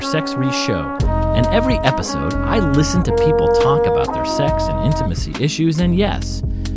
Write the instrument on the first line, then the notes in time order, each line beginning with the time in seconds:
trombone
0.00 C#4
1.02 D#4
2.06 C#4
3.06 A#3
4.10 D#4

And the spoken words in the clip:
Sex Reese Show. And every episode, I listen to people talk about their sex and intimacy issues, and yes,